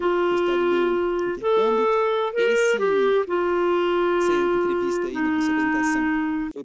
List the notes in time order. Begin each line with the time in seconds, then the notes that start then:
0.00 F4
1.40 A4
2.33 A#4
2.78 G4
3.27 F4
5.11 D#4